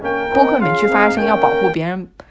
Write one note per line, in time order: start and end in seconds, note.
0.00 0.32 A#3
0.00 0.29 C#4
0.00 0.59 A#4
0.00 0.61 G5
0.33 0.61 C4
0.33 0.59 D#4
0.59 0.87 C#4
0.59 0.88 F4
0.59 1.17 G#4
0.59 1.17 F5
0.87 1.16 C4
0.87 1.17 D#4
1.17 1.74 A#3
1.17 1.74 C#4
1.17 1.74 A#4
1.17 1.74 G5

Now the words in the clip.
播客里面去发声，要保护别人，